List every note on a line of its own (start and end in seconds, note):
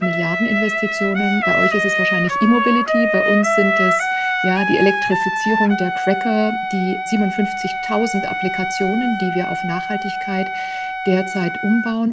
0.01 1.15 E5
1.15 1.42 F#5
1.42 1.71 E5
1.71 2.28 D#5
2.29 2.86 C#5
2.86 3.43 D#5
3.43 3.99 E5
3.99 4.56 F#5
4.56 5.11 G#5
5.11 5.68 A5
5.69 11.96 F#5